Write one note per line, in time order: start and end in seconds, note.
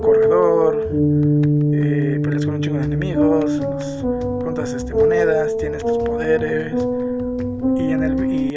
0.00 0.90 A3
0.90 3.13 D3
3.13 3.57 D4
3.57 4.01 C#4
4.01 4.91 B3
4.92 5.81 A3
5.82 6.71 A#3
6.71 7.60 B3
7.62 8.50 C4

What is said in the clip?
corredor, eh, peleas con un chingo de enemigos, los, juntas este, monedas, tienes tus poderes. Y, en el, y